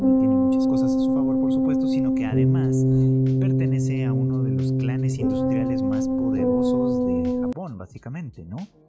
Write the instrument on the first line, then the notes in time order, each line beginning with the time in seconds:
tuba
0.00 C4
2.31 C3
5.21 C4
6.37 B3